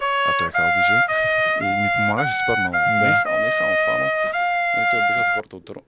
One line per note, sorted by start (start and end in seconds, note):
0.00 0.52 C#5
0.53 1.07 F5
1.07 1.60 D#5
1.60 2.14 F5
2.16 2.71 F#5
2.72 3.25 F5
3.25 4.32 D#5
4.32 5.40 F5